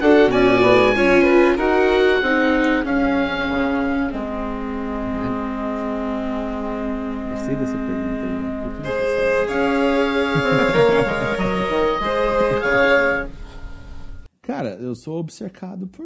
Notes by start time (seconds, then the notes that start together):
0.00 D4 F#4 A4 F#5
0.31 C#4 D5 G#5
0.61 B3
0.94 C#4 F4 C#5
1.23 B4
1.56 D#4 F#4 A#4 F#5
2.19 C4 D#4 G#4
2.83 C#4 F5
3.49 C#3
4.11 G#3 C4 D#5
8.84 G#4 C5
9.47 C#4 C#5 F5
10.42 C4
10.73 A#3 A#4
10.88 C#4
11.04 G#3 A#4
11.37 F#3 D#5
11.68 D#3
11.99 G#3 G#4 C5
12.61 C#3 C#5 F5